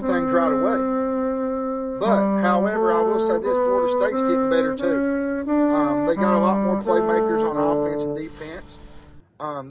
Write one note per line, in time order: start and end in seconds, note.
0.00 2.04 C4
2.04 2.71 G3
2.71 3.40 A3
3.43 4.10 B3
4.10 4.77 C4
4.77 5.45 C#4
5.45 6.13 D4
6.15 6.83 G3
6.84 7.51 A3
7.51 8.19 D3